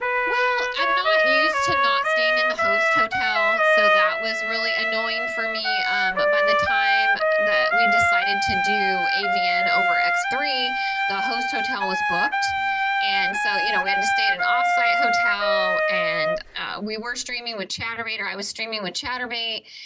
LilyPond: \new Staff \with { instrumentName = "trumpet" } { \time 4/4 \tempo 4 = 117 b'4. cis''8 dis''4 cis''4 | dis''4 e''4 fis''8 e''8 dis''4 | e''2. fis''4 | d''4 g''4 dis''4 f''4 |
g''2 f''2 | g''2. gis''4 | g''2 gis''4 g''4 | f''2 dis''2 | }